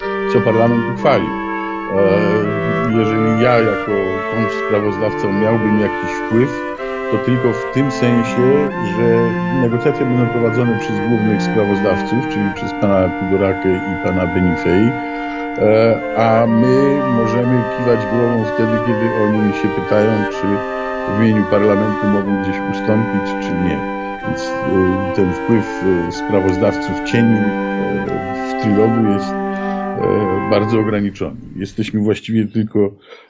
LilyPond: <<
  \new Staff \with { instrumentName = "trumpet" } { \time 4/4 \tempo 4 = 62 d''4 cis''4 d''8 e''8 f''4 | e''4 d''2 e''4~ | e''4 a''4 f''4 g''4~ | g''4 f''2.~ |
f''4 ais''4 a''2 | g''4 a''2 g''4~ | g''2. fis''4 | g''4 e''4 d''4 c''4 | }
  \new Staff \with { instrumentName = "flute" } { \time 4/4 ais'4 a'4. cis''8 d''4 | cis''4 a'4. b'8 c''4~ | c''2 ais'2~ | ais'1~ |
ais'8 c''8 d''4 dis''4 d''8 c''8 | ais'4 dis''4 d''4 b'4~ | b'4 c''4 ais'8 a'4. | b'4 g'2. | }
  \new Staff \with { instrumentName = "clarinet" } { \time 4/4 g'8 f'8 e'4 f'8 g'8 a'8 ais'8 | a'8 g'8 f'2 g'4 | c'4 f'2~ f'8 dis'16 d'16 | dis'4 d'2.~ |
d'4 g'2 fis'4 | g'2 fis'4 d'4~ | d'4 e'2 d'4~ | d'4 c'4. b8 e'4 | }
  \new Staff \with { instrumentName = "cello" } { \time 4/4 g2 f8 e8 d8 d'8 | a4 d4 d'4 c'8 ais8 | a8 g8 f4 d4 dis8 f8 | g8 dis8 ais2.~ |
ais8 a8 g4 c'4 d'8 dis'8~ | dis'8 d'8 c'4 d'4 g4~ | g4 c'4 cis'4 d'4 | g4 c'4 g4 c4 | }
>>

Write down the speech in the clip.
co Parlament uchwalił. E, jeżeli ja jako kontrsprawozdawca miałbym jakiś wpływ, to tylko w tym sensie, że negocjacje będą prowadzone przez głównych sprawozdawców, czyli przez pana Tudorakę i pana Benifei, e, a my możemy kiwać głową wtedy, kiedy oni się pytają, czy w imieniu parlamentu mogą gdzieś ustąpić, czy nie. Więc y, ten wpływ y, sprawozdawców cieni y, w trilogu jest bardzo ograniczony. Jesteśmy właściwie tylko